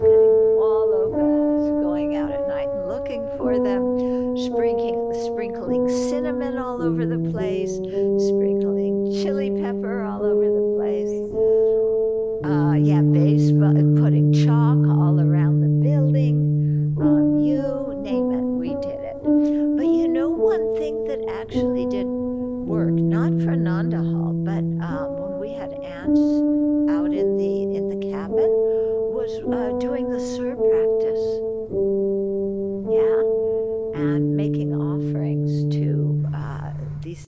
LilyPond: \new Staff \with { instrumentName = "tuba" } { \time 4/4 \tempo 4 = 53 a4 d'4 cis'4 b4 | ais4 b4 e8 fis8 g4~ | g4 gis4 a4 d4~ | d2. d'8 cis'8 |
b8 cis'8 d'8 e'8 a4 b4 | e2 cis'4 d'4 | g4 a4 b4 a4 | g4 a4 d2 | }